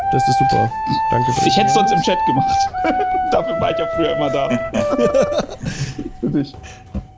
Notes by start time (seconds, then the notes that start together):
0.00 G5
0.68 A5
1.35 G5
2.03 A5
2.35 G5
2.71 F#5
3.37 E5
4.73 D5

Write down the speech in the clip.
Das ist super. Danke für Ich hätte es sonst im Chat gemacht. Dafür war ich ja früher immer da. für dich.